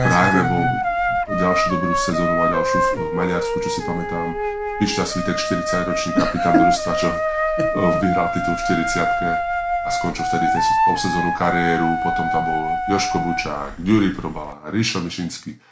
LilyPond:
\new Staff \with { instrumentName = "flute" } { \time 4/4 \tempo 4 = 142 gis''4 fis''4 f''4 dis''4 | cis''4 dis''4 c''4 ais'4~ | ais'4 gis'2. | dis''2. f''4 |
dis''2. f''4~ | f''1 | fis''4 a''4 gis''4 fis''4~ | fis''1 | }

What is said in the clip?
V Prime bol, po ďalšiu dobrú sezónu a ďalšiu v Maďarsku, čo si pamätám. Pišta Svitek, 40-ročný kapitán družstva, čo vyhral titul v 40 a skončil vtedy tú sezónu kariéru. Potom tam bol Joško Bučák, Ďuri Probala, Ríšo Mišinský,